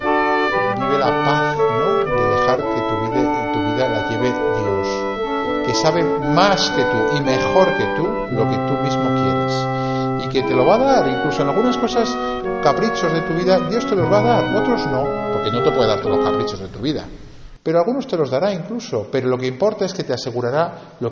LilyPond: <<
  \new Staff \with { instrumentName = "oboe" } { \time 4/4 \tempo 4 = 116 d''4. e''8 fis''4 e''4 | d''4 e''4 fis''2~ | fis''4 e''2. | fis''2 g''4. e''8~ |
e''1 | g''4 fis''4 e''4 dis''4 | cis''2 dis''8 e''8 fis''4~ | fis''4 e''2 dis''4 | }
  \new Staff \with { instrumentName = "saxophone" } { \time 4/4 a'4 b'8 cis''8 d''4 cis''4 | b'4 a'2. | b'2 a'2~ | a'4 b'4 c''4 b'4 |
g'1 | e'4 fis'2.~ | fis'2. b'4 | gis'2 g'4 gis'4 | }
  \new Staff \with { instrumentName = "saxophone" } { \time 4/4 fis'4 g'4 a'4. g'8 | fis'4 e'4 d'2~ | d'2 cis'8 d'8 e'8 cis'8 | d'1 |
c'1 | e'4 cis'2 b4 | ais2 b8 cis'8 dis'4~ | dis'4 gis4 ais4 c'4 | }
  \new Staff \with { instrumentName = "tuba" } { \time 4/4 d'4 g4 d4 a4 | b4 cis'4 d'4. cis'8 | b8 a8 g4 a8 b8 cis'8 a8 | d'8 cis'8 b8 a8 g2 |
c1 | gis4 ais2 b4 | fis2 b4 b,4 | c'4 cis'4 cis4 gis4 | }
>>